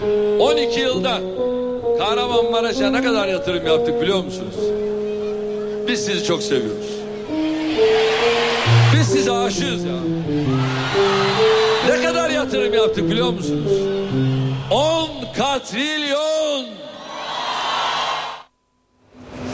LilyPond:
\new Staff \with { instrumentName = "tuba" } { \time 4/4 \tempo 4 = 132 gis4 ais4 fis4 b4 | ais8 gis8 ais4 c'4 cis'4 | ais4 fis4 gis2~ | gis1 |
dis'4 a4 ais4 ais,4 | g4 f4 e8 d8 c4 | g4 a4 b4 c'8 gis8 | a8 e8 f8 d8 g4 c4 | }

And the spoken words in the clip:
12 yılda Kahramanmaraş'a ne kadar yatırım yaptık biliyor musunuz? Biz sizi çok seviyoruz. Biz size aşığız ya. Ne kadar yatırım yaptık biliyor musunuz? 10 katrilyon.